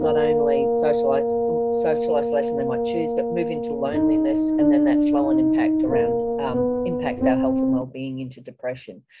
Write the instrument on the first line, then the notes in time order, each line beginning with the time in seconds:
tuba
0.00 A#3
3.93 D#4
4.58 D4
5.21 D#4
5.89 A#3
6.52 B3
7.20 C4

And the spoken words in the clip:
not only social, social isolation they might choose, but move into loneliness, and then that flow on impact around um, impacts our health and well-being into depression.